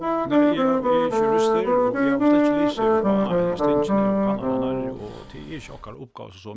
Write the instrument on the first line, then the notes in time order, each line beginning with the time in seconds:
bassoon
0.00 E4
0.30 D4
0.55 C4
0.82 B3
1.09 A3
1.63 B3
1.92 C#4
2.18 D4
2.76 A3
3.02 G3
3.28 F3
3.58 D3
3.87 G3
4.39 C3